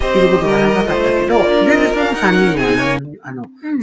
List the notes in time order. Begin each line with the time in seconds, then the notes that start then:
0.00 C4 G4 C5 D#5
0.44 G3 A#4
0.85 A3 F4 C5
1.30 A#3 A#4 D5
1.70 C4 D#5
1.94 D4 F5
2.13 D#4 F#5
2.34 C#4
2.56 C4 G#4 G#5
2.77 A#3 C#5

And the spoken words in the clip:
いることが長かったけど、うん。全然その3人は何のあのうん。